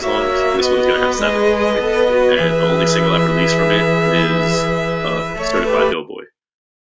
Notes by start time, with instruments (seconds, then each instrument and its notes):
0.00 cello A#3, viola F#4, violin C#5 E5
0.59 cello B3, violin B4 D#5
1.17 cello G#3, viola G#4
1.78 cello B3, viola A4
2.09 viola F#4
2.35 cello E3, viola G#4, violin E5
5.34 cello A3, viola A4, violin C#5
5.64 viola G4, violin B4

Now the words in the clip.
songs. This one is gonna have seven, and the only single I've released from it is uh, "Certified Doughboy."